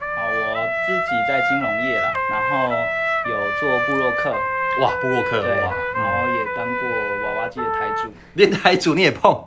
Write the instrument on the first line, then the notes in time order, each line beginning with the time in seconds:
trumpet
0.00 D5
0.54 E5
1.07 F5
1.61 E5
2.14 C5
2.70 E5
3.24 D5
4.32 C5
4.87 B4
5.41 D5
5.70 B4
5.93 C5
6.45 B4
7.57 A4